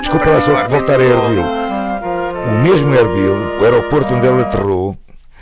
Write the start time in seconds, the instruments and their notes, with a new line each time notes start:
0.00 bassoon B3, clarinet D4, oboe D5, flute G5
0.37 flute F5
0.67 bassoon C4, clarinet G4, oboe C5, flute D#5
1.02 bassoon A#3
1.32 bassoon A3, clarinet C4, flute F5
1.68 bassoon G3
2.00 bassoon F3, clarinet F4, oboe A#4
2.33 oboe A4, flute D#5
2.66 bassoon A#3, oboe A#4, flute D5
3.32 bassoon G#3
3.98 bassoon G3, clarinet A#3, flute D#5